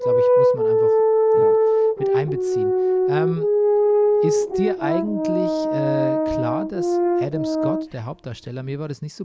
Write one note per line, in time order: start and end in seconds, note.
0.00 0.56 B4
0.56 1.97 A4
1.97 2.25 G4
2.27 3.35 F#4
3.35 4.48 G#4
4.49 4.77 F#4
4.78 5.05 E4
5.05 6.73 D#4
6.73 7.29 F4
7.32 7.88 D#4